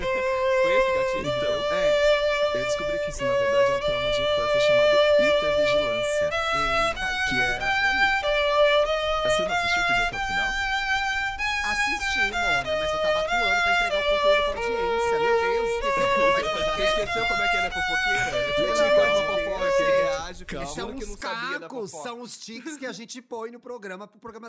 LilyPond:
\new Staff \with { instrumentName = "violin" } { \time 4/4 \tempo 4 = 95 c''2 d''2~ | d''4 cis''4 d''2~ | d''2 e''4 fis''4 | g''4 d''4 dis''4 f''4 |
g''2 gis''4 g''8 f''8 | dis''4 f''4 d''4 ais'4~ | ais'4 cis''4 dis''4 f''4 | fis''4 d''2 cis''4 | }